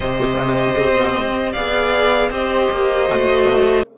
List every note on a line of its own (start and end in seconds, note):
0.00 0.74 C3
0.00 1.57 G4
0.00 1.52 C5
0.00 1.52 D#5
0.77 1.54 C4
1.52 2.29 B3
1.52 2.31 G#4
1.52 2.29 D5
1.52 2.29 F5
2.29 2.67 C4
2.29 3.08 G4
2.29 3.83 C5
2.29 3.83 D#5
2.71 3.09 A#3
3.08 3.83 A3
3.08 3.83 F#4